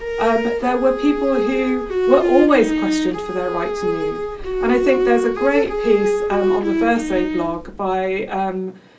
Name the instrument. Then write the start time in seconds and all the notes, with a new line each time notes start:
viola
0.00 A#4
0.64 G#4
1.89 F#4
2.21 F4
2.49 D#4
3.13 G#4
4.44 F#4
5.36 G#4
5.51 A4
5.68 G#4
6.30 F#4
6.62 E4
6.95 D#4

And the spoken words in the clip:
um, there were people who were always questioned for their right to move. And I think there's a great piece um, on the Verso blog by um,